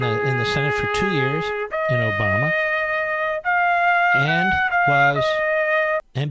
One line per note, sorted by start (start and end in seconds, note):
0.00 1.70 G#4
1.71 3.42 D#5
3.44 4.27 F5
4.27 4.69 F#5
4.70 5.13 F5
5.14 6.00 D#5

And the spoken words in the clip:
the in the Senate for two years in Obama, and was and